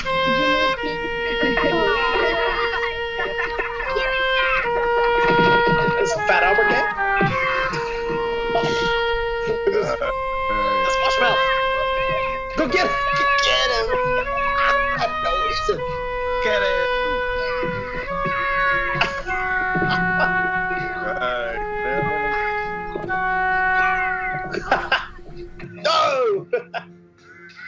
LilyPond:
\new Staff \with { instrumentName = "oboe" } { \time 4/4 \tempo 4 = 78 c''4 ais'2.~ | ais'4 c''4 ais'2 | gis'4 g'8 c''8 ais'2~ | ais'4 c''2.~ |
c''8 cis''4. b'8 cis''4 dis''8~ | dis''8 b'2. cis''8~ | cis''4 fis'2. | gis'2 fis'2 | }